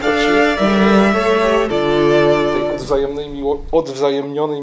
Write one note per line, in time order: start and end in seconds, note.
0.00 0.57 D4
0.00 0.55 A4
0.00 1.13 D5
0.00 0.57 F5
0.55 1.13 G3
0.55 1.11 A#4
0.55 1.69 E5
1.12 1.69 A3
1.12 1.40 A4
1.12 1.68 C#5
1.42 1.70 G4
1.68 2.83 D3
1.68 2.82 F4
1.68 2.80 A4
1.68 2.82 D5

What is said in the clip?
to ci, którzy tej odwzajemnej miło odwzajemnionej